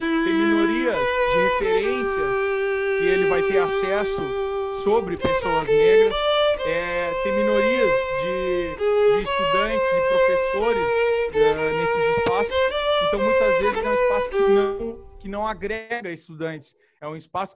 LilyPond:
\new Staff \with { instrumentName = "violin" } { \time 4/4 \tempo 4 = 130 e'2 b'4. a'8 | g'1~ | g'2.~ g'16 c''8 ais'16~ | ais'16 a'4 d''4 c''4.~ c''16~ |
c''2. gis'4 | cis''4 c''2 ais'4~ | ais'8 a'8 ais'2 c''8 d''8~ | d''8 c''4 b'16 a'16 b'4 g'4 | }